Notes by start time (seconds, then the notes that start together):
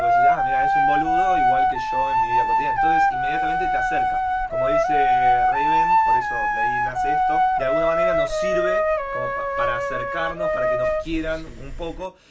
0.00 F5
0.36 G5
1.03 F#5
1.73 A5
2.76 G5
3.10 F#5
4.50 E5
4.83 F#5
5.52 A5
6.21 G#5
6.92 F#5
7.59 E5
8.29 D#5
8.97 C#5
10.35 D#5